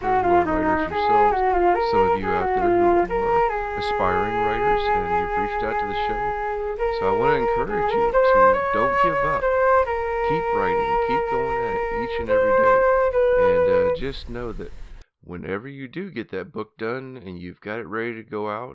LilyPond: \new Staff \with { instrumentName = "flute" } { \time 4/4 \tempo 4 = 137 fis'8 f'8 dis'4 gis'4 fis'8 f'8 | ais'4 gis'8 fis'8 f'4 ais'4 | gis'1~ | gis'2.~ gis'8 ais'8~ |
ais'4. gis'8 ais'8 c''4 cis''8~ | cis''4. c''4 ais'4.~ | ais'1 | c''2 b'2 | }